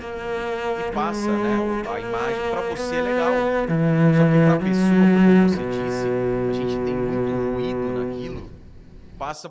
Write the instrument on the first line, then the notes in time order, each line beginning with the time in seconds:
cello
0.00 A#3
0.93 G#3
1.84 A#3
2.76 B3
3.68 E3
4.60 F#3
5.56 B2